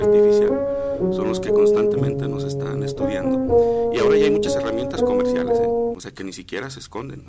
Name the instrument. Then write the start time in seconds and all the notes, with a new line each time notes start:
tuba
0.00 G#3
0.48 C#4
1.00 F#3
1.46 G#3
1.96 C#3
2.99 C#4
3.23 C4
3.48 A#3
3.97 G#3
4.44 C#4
4.97 B3
5.47 A#3